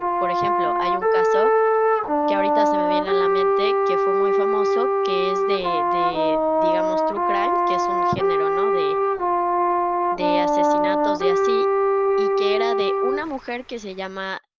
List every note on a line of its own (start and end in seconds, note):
0.00 1.01 F4
1.01 2.02 A4
2.07 3.06 D4
3.06 5.60 G4
5.63 6.13 F4
6.13 7.15 D#4
7.15 8.16 F4
8.18 9.18 G4
9.18 10.18 F4
10.18 11.19 D4
11.19 13.22 G4